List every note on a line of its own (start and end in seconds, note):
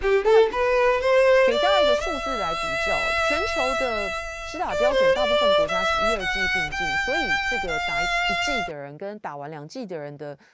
0.01 0.24 G4
0.24 0.49 A4
0.52 1.00 B4
1.00 1.51 C5
1.51 2.00 D5
2.00 4.65 E5
4.70 4.91 D5
4.91 5.15 C5
5.15 5.66 D5
5.68 6.19 E5
6.19 6.70 F#5
6.71 7.67 G5
7.67 8.68 F5